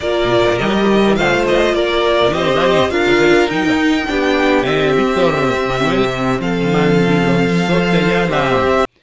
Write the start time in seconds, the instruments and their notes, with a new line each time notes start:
0.00 cello A#3, viola F4, violin A#4 D5
0.58 cello G3, viola G4, violin D#5
1.15 cello A3, viola F4, violin C5 F5
1.47 violin D#5
1.73 cello A#3, violin A#4 D5
2.32 cello C4, viola G4, violin C5 D#5
2.90 cello D4, viola F4, violin A#4 F5
3.47 cello D#4, viola D#4, violin G5
4.06 cello B3, viola D4, violin G4
4.65 viola C4, cello C4, violin E5
5.83 cello C3
6.39 cello F3, violin A4 F5
7.70 viola A4, violin C5
8.29 cello C4, viola G4, violin E5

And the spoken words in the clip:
Yo dije, ah, ya le preocupó el Atlas. Saludos, Dani. Entonces eres Chiva. Eh, Víctor Manuel Mandilonzote Ayala.